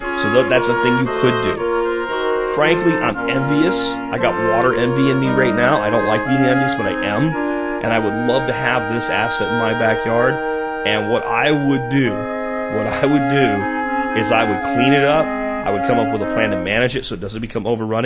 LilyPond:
<<
  \new Staff \with { instrumentName = "flute" } { \time 4/4 \tempo 4 = 115 cis''2 dis''4 cis''8 c''8~ | c''2 ais'2 | c''4 cis''4 dis''4 c''4 | f''4 gis''2 g''4~ |
g''1~ | g''2. dis''4~ | dis''4 f''4 gis''4. fis''8 | f''4 dis''4 f''4 dis''4 | }
  \new Staff \with { instrumentName = "oboe" } { \time 4/4 gis'4 ais'4 c''4 ais'4~ | ais'4 a'4 f'2 | a'4 ais'2 gis'4~ | gis'2 ais'2~ |
ais'1~ | ais'2. gis'4~ | gis'1~ | gis'1 | }
  \new Staff \with { instrumentName = "clarinet" } { \time 4/4 f'2 fis'4 f'4 | fis'4 f'8 dis'8 cis'2 | f'2 dis'2 | cis'4 dis'4 f'4 dis'4~ |
dis'1~ | dis'1~ | dis'4 cis'4 dis'8 cis'8 dis'4 | cis'4 c'4 cis'4 dis'4 | }
  \new Staff \with { instrumentName = "bassoon" } { \time 4/4 cis'4 ais4 a4 ais4 | dis4 f4 ais,2 | f4 ais4 g4 gis4 | cis'4 c'4 d'4 dis'4~ |
dis'2 dis2~ | dis2. c'4~ | c'4 cis'4 c'2 | cis'4 gis4 cis'4 c'4 | }
>>